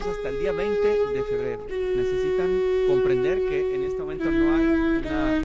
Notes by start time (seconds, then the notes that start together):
0.00 G#4
1.69 F#4
4.19 E4
5.04 D#4